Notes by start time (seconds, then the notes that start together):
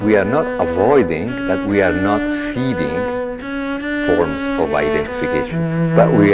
0.00 B3
1.27 C#4
1.72 D4
2.54 B3
3.41 C#4
3.80 D4
4.22 C#4
4.63 A3
5.06 B3
5.50 E3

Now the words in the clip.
we are not avoiding, that we are not feeding forms of identification, but we